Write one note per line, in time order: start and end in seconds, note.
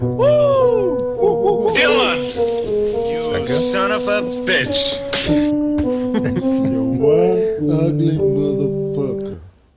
0.00 0.58 B2
0.60 1.17 B3
1.17 1.75 A#3
1.75 2.33 B3
2.36 2.65 A#3
2.65 2.92 G#3
2.92 3.47 A#3
3.47 4.63 B3
4.65 5.23 C#4
5.26 5.83 D4
5.83 6.40 B3
6.40 6.98 C4
6.99 7.58 A3
7.58 8.16 D3
8.17 9.33 G3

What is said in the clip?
Dylan! You Danke. son of a bitch! You one ugly motherfucker.